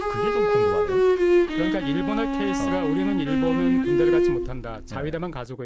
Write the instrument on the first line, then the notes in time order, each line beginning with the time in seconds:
viola
0.00 G#4
0.87 F#4
1.17 F4
1.49 D#4
1.80 C#4
3.25 C4
3.84 F4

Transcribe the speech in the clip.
그게 좀 궁금하네요. 그러니까 일본의 케이스가 어. 우리는 일본은 군대를 갖지 못한다. 자위대만 네. 가지고